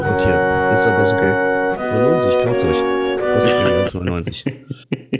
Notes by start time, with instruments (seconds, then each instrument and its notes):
0.00 horn C#4 A#4, clarinet F#5
0.06 double bass F#3
1.76 double bass B3, horn B3 F#4, clarinet D#5
2.48 double bass A#3, horn C#4, clarinet C#5
3.19 double bass B3, horn B3, clarinet D5